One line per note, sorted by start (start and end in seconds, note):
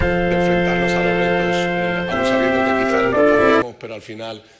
0.00 2.09 F3
0.00 2.09 A4
0.00 2.86 C5
0.00 2.06 F5
2.09 3.13 C4
2.09 3.13 G4
2.09 3.11 E5
2.88 3.14 A#4
3.11 3.39 D4
3.11 3.37 F4
3.11 3.62 A4
3.11 3.62 D5
3.37 3.62 C4
3.37 3.62 E4